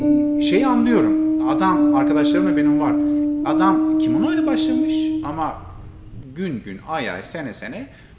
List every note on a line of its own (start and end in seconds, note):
0.00 0.84 D4
0.84 1.71 D#4
1.71 3.43 D4
3.43 5.17 D#4